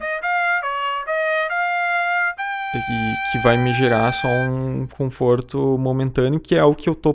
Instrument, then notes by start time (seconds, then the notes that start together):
trumpet
0.00 D#5
0.22 F5
0.62 C#5
1.06 D#5
1.49 F5
2.37 G5